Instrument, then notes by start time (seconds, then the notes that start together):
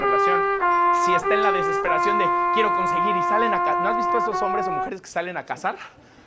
trombone
0.00 G4
0.60 F4
1.22 G4
1.86 F4
4.31 F#4